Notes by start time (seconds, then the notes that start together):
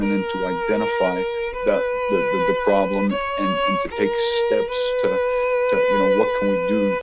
0.01 A#4
1.53 B4
3.10 C#5
3.90 A#4
4.68 B4